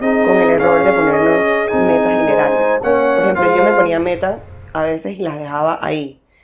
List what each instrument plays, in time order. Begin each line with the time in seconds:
0.00 tuba C4, trombone D#4, horn G#4, trumpet D#5
0.58 tuba C#4, trombone C#4, trumpet F5
1.12 trumpet D#5
1.67 tuba C4, trombone D#4, trumpet G#5
2.23 tuba G#3, horn C5
2.82 tuba A#3, trombone C#4, horn C#5, trumpet F#5
3.35 tuba G#3, trombone F4, horn C5, trumpet F5